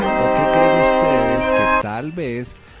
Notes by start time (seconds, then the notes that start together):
0.00 C4 D#4 G4 C5
1.40 C5 G5
1.51 G#5